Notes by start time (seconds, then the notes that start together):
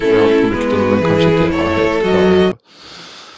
0.00 A3 C#4 E4 A4
0.52 G#3 B3 B4
0.76 F#4
1.00 E3 E4 G#4
1.51 A3 A4 C#5
2.01 F#3 F#4 D#5